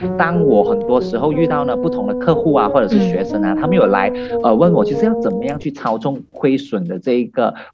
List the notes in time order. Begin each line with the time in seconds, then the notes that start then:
0.01 F#3
0.33 G#3
0.64 A#3
0.97 F#3
1.32 B3
2.31 A#3
2.47 G#3
2.65 C#4
2.97 A#3
3.29 D#4
3.63 B3
4.29 A#3
4.64 G#3
4.92 A#3